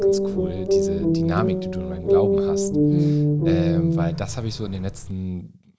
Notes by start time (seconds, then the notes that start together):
0.00 G3
0.35 F#3
0.67 G3
1.01 E3
1.35 F#3
2.06 G3
2.71 D3
3.41 E3